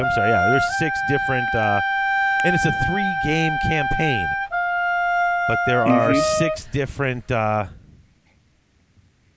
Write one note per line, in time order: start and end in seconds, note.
0.00 0.69 F5
0.69 4.48 G5
4.50 5.86 F5
5.86 6.55 D#5